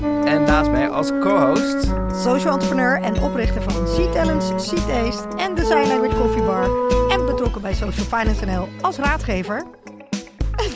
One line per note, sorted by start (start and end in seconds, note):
0.00 0.91 D4
0.91 1.85 C#4
1.85 3.70 F#3
3.70 4.17 E3
4.21 4.65 F#3
4.65 5.59 G#3
5.60 6.53 A3
6.53 7.47 B3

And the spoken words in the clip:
En naast mij als co-host... Social entrepreneur en oprichter van C-Talents, C-Taste en Design Language Coffee Bar. En betrokken bij Social Finance NL als raadgever.